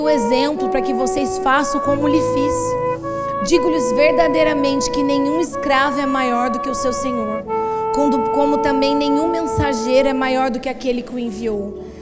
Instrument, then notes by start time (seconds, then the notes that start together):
saxophone
0.00 A#4
0.51 F#4
1.49 C#5
1.99 B4
3.00 C#5
3.50 B4
5.50 C#5
7.44 A4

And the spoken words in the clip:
o exemplo para que vocês façam como lhe fiz. Digo-lhes verdadeiramente que nenhum escravo é maior do que o seu senhor, como, também nenhum mensageiro é maior do que aquele que o enviou.